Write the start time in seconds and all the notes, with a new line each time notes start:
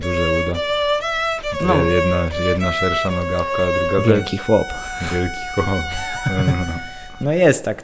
0.02 C#5
0.54 D5
1.00 E5
1.43 D5
1.53 C#5
2.31 D5
2.60 E5
3.08 C#5
4.14 F#5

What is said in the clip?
duże uda. No. jedna, jedna szersza nogawka, a druga Wielki chłop. Wielki chłop. No jest tak.